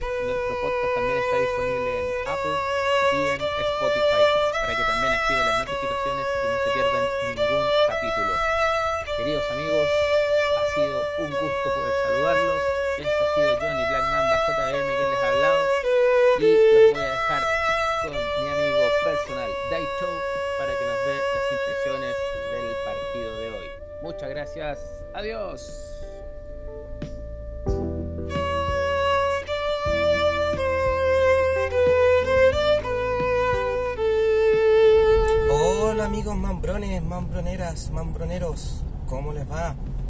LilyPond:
\new Staff \with { instrumentName = "violin" } { \time 4/4 \tempo 4 = 53 b'2 cis''4 d''4 | e''4 cis''4. d''8 e''4 | d''2 cis''4. d''8 | e''4 cis''4 b'8 a'8 e''4 |
d''4 cis''2.~ | cis''4 d''2.~ | d''4 cis''4 d''4 c''4 | b'8 c''16 d''16 b'4 a'2 | }